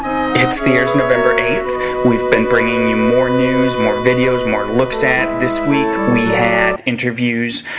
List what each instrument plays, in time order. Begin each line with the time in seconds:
0.00 bassoon C4, clarinet D#4, oboe D#5, flute G#5
0.29 flute F#5
0.55 bassoon C#4, clarinet G#4, oboe C#5, flute E5
0.84 bassoon B3
1.10 bassoon A#3, clarinet F#4
1.62 bassoon B3, oboe B4, flute D#5
4.90 bassoon A3
5.15 bassoon G#3, clarinet E4, flute E5
5.68 bassoon A3, oboe A4, flute C#5
5.95 bassoon G3
6.22 bassoon F#3, clarinet F#4, flute D5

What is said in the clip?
hits theaters November 8th. We've been bringing you more news, more videos, more looks at. This week we had interviews